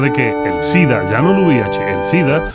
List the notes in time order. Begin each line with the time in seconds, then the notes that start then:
0.00 D4 A4 F#5
0.58 D3
1.18 G3 B4 G5